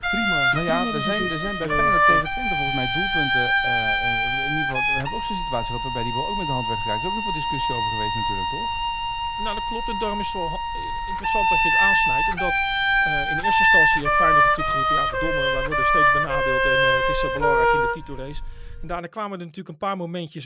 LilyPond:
\new Staff \with { instrumentName = "oboe" } { \time 4/4 \tempo 4 = 107 f''4 dis''2 d''4 | g''1~ | g''8 gis''8 ais''2.~ | ais''1~ |
ais''1 | a''2 g''2 | a''4 d''4 dis''4 c''4 | d''4 c''2 ais'4 | }